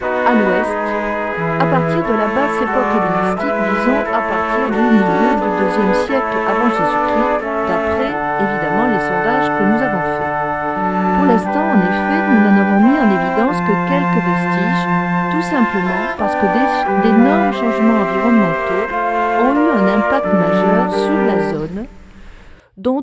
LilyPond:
<<
  \new Staff \with { instrumentName = "flute" } { \time 4/4 \tempo 4 = 89 b'2. cis''4 | d''4 e''4 cis''4 a'4 | b'4 cis''4 d''4 e''4 | fis''1 |
a''4 g''2. | a''1 | g''4. f''8 e''2 | f''4 d''2 ais'4 | }
  \new Staff \with { instrumentName = "trumpet" } { \time 4/4 fis'4 gis'2 a'4~ | a'4 b'4 a'4 fis'4 | gis'4 a'4. gis'8 a'4~ | a'1~ |
a'4 b'2 c''4~ | c''1 | d''4 b'4 c''2~ | c''4 ais'4 a'4 g'4 | }
  \new Staff \with { instrumentName = "trombone" } { \time 4/4 dis'2 e'2 | fis'4 e'2 d'4~ | d'4 e'4 d'4 cis'4 | d'1~ |
d'2. e'4 | f'2.~ f'8 e'8 | d'4 g'2. | f'2 d'2 | }
  \new Staff \with { instrumentName = "cello" } { \time 4/4 b4 gis4 e4 a4 | gis8 fis8 gis4 a4 d'8 cis'8 | b4 a4 b4 a4 | d1 |
fis4 g2 c'4 | f2. f'4 | b4 g4 c'4. ais8 | a4 ais4 fis4 g4 | }
>>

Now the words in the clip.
à l'ouest à partir de la basse époque hellénistique, disons à partir du milieu du deuxième siècle avant Jésus-Christ, d'après évidemment les sondages que nous avons faits. Pour l'instant, en effet, nous n'en avons mis en évidence que quelques vestiges, tout simplement parce que d'énormes changements environnementaux ont eu un impact majeur sur la zone, dont